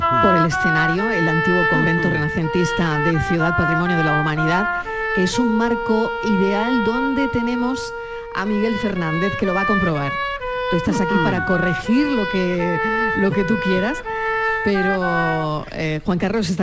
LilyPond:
\new Staff \with { instrumentName = "oboe" } { \time 4/4 \tempo 4 = 124 e'4 fis'4 a'2~ | a'4 ais'4 a'8 g'8 f'4 | g'4 f'4 a'4 ais'4~ | ais'1~ |
ais'4. b'4 cis''4 d''8~ | d''8 cis''4 b'4 ais'4 fis'8~ | fis'8 b'4. a'4. b'8~ | b'4 a'4. g'8 fis'4 | }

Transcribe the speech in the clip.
por el escenario, el antiguo convento renacentista de Ciudad Patrimonio de la Humanidad, que es un marco ideal donde tenemos a Miguel Fernández que lo va a comprobar. Tú estás aquí para corregir lo que, lo que tú quieras, pero eh, Juan Carlos está